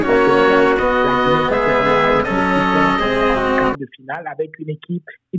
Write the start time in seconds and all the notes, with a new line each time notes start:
0.00 C#4 F#4 C#5
0.06 A#3
0.77 B3 D#5
1.49 G#3 G#4 E5
2.23 F#3 C#4 A4 D#5
2.99 G#3 C4 G#4
3.36 F#4